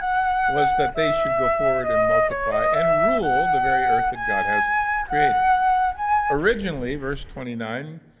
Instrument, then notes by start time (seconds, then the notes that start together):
flute
0.00 F#5
0.94 E5
1.83 D#5
2.29 C#5
2.51 D#5
2.74 E5
3.21 F#5
4.14 G#5
5.08 F#5
5.95 G#5